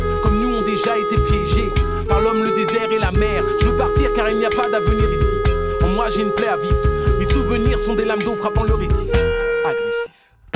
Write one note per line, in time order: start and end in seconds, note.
0.00 2.05 G#4
2.05 3.09 A4
3.12 9.07 G#4
9.07 10.06 A#4